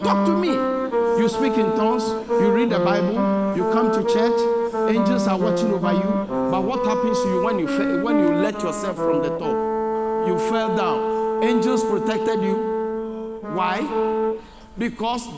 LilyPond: \new Staff \with { instrumentName = "bassoon" } { \time 4/4 \tempo 4 = 134 g4 c'4 ais4 a4~ | a4 ais4 f4 g4 | a4 ais4. a8 g4 | f4 g4 c4 b4~ |
b4 cis'4 d'4 gis4 | e4 a2.~ | a1~ | a2 gis4 a4 | }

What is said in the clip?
talk to me. You speak in tongues, you read the Bible, you come to church, angels are watching over you. But what happens to you when you when you let yourself from the top? You fell down. Angels protected you. Why? Because